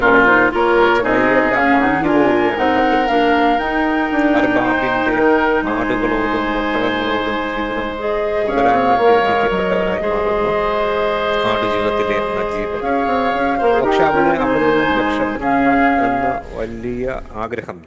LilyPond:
<<
  \new Staff \with { instrumentName = "flute" } { \time 4/4 \tempo 4 = 117 ais'8 c''8 cis''4 dis''4 f''8 fis''8 | gis''4 fis''4 f''4 g''4~ | g''2. gis''4~ | gis''2.~ gis''8 dis''8~ |
dis''8 f''2 dis''4.~ | dis''1~ | dis''4 f''2 g''4 | gis''2 f''2 | }
  \new Staff \with { instrumentName = "oboe" } { \time 4/4 f'4 ais'4 gis'2 | ais'1~ | ais'4 c''4 ais'4 c''4~ | c''1~ |
c''8 cis''2. c''8~ | c''1~ | c''4 cis''4. c''8 ais'4 | c''2 gis'2 | }
  \new Staff \with { instrumentName = "clarinet" } { \time 4/4 cis'8 dis'8 f'4 dis'4 cis'8 dis'8 | f'4 dis'4 d'4 dis'4~ | dis'1~ | dis'2.~ dis'8 gis'8~ |
gis'4. ais'2 gis'8~ | gis'1~ | gis'2~ gis'8 ais'16 gis'16 g'8 f'8 | dis'2 cis'2 | }
  \new Staff \with { instrumentName = "bassoon" } { \time 4/4 ais,4 ais4 c'4 cis'4 | d'4 c'4 ais4 dis'4 | d'4 dis'4 dis4 gis4~ | gis1~ |
gis8 cis'8 c'8 ais8 gis8 fis4 gis8~ | gis1~ | gis4 cis'8 c'8 cis'8 ais8 dis'8 cis'8 | c'8 ais8 gis4 cis'2 | }
>>